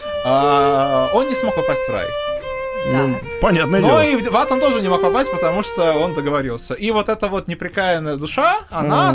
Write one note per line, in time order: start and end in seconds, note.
0.00 0.40 D5
0.40 0.80 A4
0.81 1.19 D5
1.19 1.98 C5
1.98 2.39 D5
2.42 3.22 C5
3.23 4.43 A#4
4.43 4.82 C5
4.82 5.22 G4
5.22 5.61 C5
5.61 6.41 A#4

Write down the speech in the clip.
а, он не смог попасть в рай. Ну, понятное Но дело. и в ад он тоже не мог попасть, потому что он договорился. И вот эта вот неприкаянная душа, она, М.